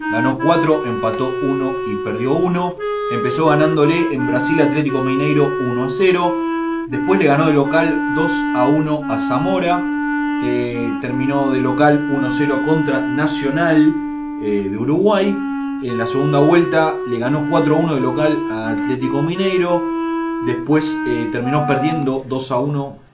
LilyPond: \new Staff \with { instrumentName = "clarinet" } { \time 4/4 \tempo 4 = 87 dis'8 e'8 fis'2. | gis'4 fis'8 e'8 d'4 fis'4~ | fis'4 e'4 d'8 cis'8 d'4~ | d'4 cis'4 d'4. cis'8 |
d'1~ | d'2 cis'4 fis'4~ | fis'4 d'4 e'4 d'8 e'8 | fis'8 e'4. dis'4 b4 | }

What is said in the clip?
Ganó cuatro, empató uno y perdió uno. Empezó ganándole en Brasil Atlético Mineiro 1 a 0. Después le ganó de local 2 a 1 a Zamora. Eh, terminó de local 1-0 contra Nacional eh, de Uruguay. En la segunda vuelta le ganó 4-1 de local a Atlético Mineiro. Después terminó perdiendo 2-1